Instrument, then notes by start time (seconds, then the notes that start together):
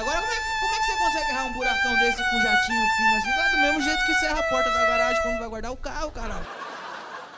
violin
0.00 A5
1.60 G5
2.17 F#5
2.69 A5
3.24 G5
3.79 F#5
4.36 E5